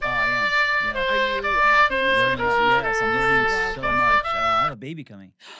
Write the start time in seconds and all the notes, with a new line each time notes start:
0.01 D5
0.94 C5
1.43 D5
1.89 C5
2.38 A#4
2.82 A4
3.81 D5
4.23 E5